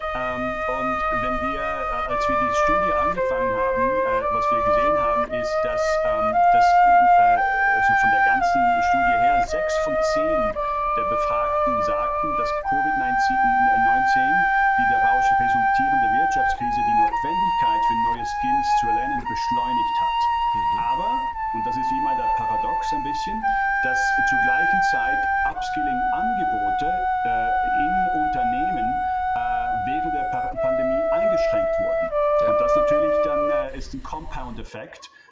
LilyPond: \new Staff \with { instrumentName = "flute" } { \time 4/4 \tempo 4 = 57 dis''2 d''4 c''4 | d''4 dis''4 f''4 g''4 | f''4 dis''4 d''2 | g''2.~ g''8. gis''16~ |
gis''16 ais''4 gis''4 ais''4.~ ais''16~ | ais''16 a''2 g''4.~ g''16~ | g''16 fis''2.~ fis''8.~ | fis''4 e''4. d''4. | }